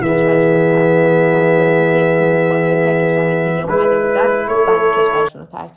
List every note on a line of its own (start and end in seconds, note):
0.00 3.65 E3
0.00 3.67 B3
0.00 3.67 G#4
0.00 3.66 E5
3.67 4.47 G#3
3.67 5.29 E4
3.67 4.48 B4
4.47 5.28 A3
4.47 5.29 A4
4.47 5.29 C#5